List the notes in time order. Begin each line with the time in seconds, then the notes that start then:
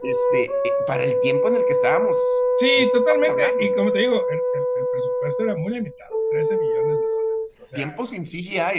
0.00 B4
0.47 C#5
0.92 B4
6.10 A4